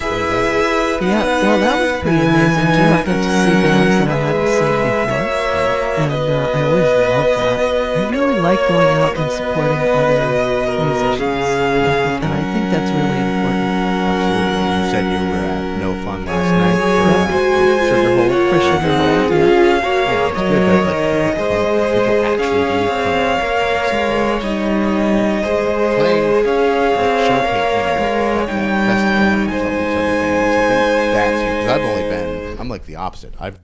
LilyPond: <<
  \new Staff \with { instrumentName = "violin" } { \time 4/4 \tempo 4 = 59 e''4 fis''4 gis''4 fis''4 | e''2 dis''2 | cis''4 dis''2 f''4 | fis''1 |
gis''2 fis''4 f''4 | dis''2 f''2 | dis''2 f''2 | g''4 gis''2. | }
  \new Staff \with { instrumentName = "violin" } { \time 4/4 b'2. ais'4 | b'4 cis''4 b'2 | cis''4 b'4. ais'8 gis'4 | ais'1 |
cis''4 c''4 cis''8 gis'4 cis''8~ | cis''4 c''4 cis''2~ | cis''4 c''4 cis''2~ | cis''4 c''2. | }
  \new Staff \with { instrumentName = "viola" } { \time 4/4 gis'4 dis'4 e'8 dis'8 cis'4 | gis'4 fis'2.~ | fis'2. cis'4~ | cis'1 |
gis'4 fis'8 f'4 dis'8 f'8 fis'16 gis'16 | ais'4 gis'2 ais'4 | dis'4 gis'2 ais'4 | dis'1 | }
  \new Staff \with { instrumentName = "cello" } { \time 4/4 e'4 b4 e4 fis4 | gis4 ais4 b2 | ais4 b4 b,4 cis4 | fis1 |
f8 fis8 gis4 ais8 c'8 cis'8 ais8 | fis8 dis8 gis4 cis'8 c'8 ais8 gis8 | g4 gis4 cis'8 c'8 ais8 gis8 | g4 gis2. | }
>>